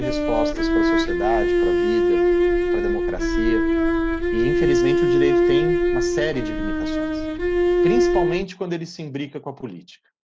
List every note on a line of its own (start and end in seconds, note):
0.00 0.53 D4
0.56 1.07 E4
1.07 3.18 F4
3.18 4.21 E4
4.21 6.32 F4
6.34 7.38 D#4
7.38 8.44 F4